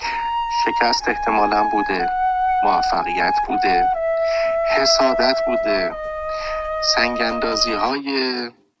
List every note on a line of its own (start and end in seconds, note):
0.00 0.98 A#5
1.00 1.96 G#5
1.96 2.95 F#5
2.97 3.46 G#5
3.47 3.94 F#5
3.94 5.90 E5
5.90 7.87 D#5